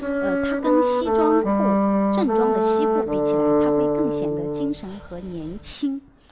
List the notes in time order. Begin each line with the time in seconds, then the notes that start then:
0.00 C#4
0.62 B3
1.04 A3
1.43 G3
2.26 A3
3.05 D3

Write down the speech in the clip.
呃，它跟西装裤正装的西裤比起来，它会更显得精神和年轻。